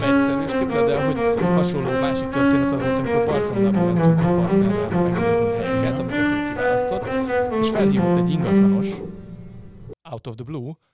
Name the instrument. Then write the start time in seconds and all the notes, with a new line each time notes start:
double bass
0.00 C#4
0.48 C4
0.69 A#3
0.97 C4
1.15 A#3
1.40 F3
1.87 C4
2.32 C#4
2.81 C4
3.04 A#3
3.30 G#3
3.54 G3
3.75 F3
3.97 E3
4.22 F3
4.47 G3
4.68 G#3
4.92 F3
5.17 A#3
5.62 C4
6.10 D4
6.56 B3
7.07 C4
7.27 B3
7.51 A3
7.76 G3
7.97 F3
8.45 G3